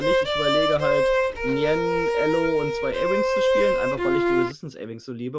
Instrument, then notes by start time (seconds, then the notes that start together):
violin
0.00 C5
0.25 D5
0.79 C5
1.35 A#4
2.93 C5
3.97 F4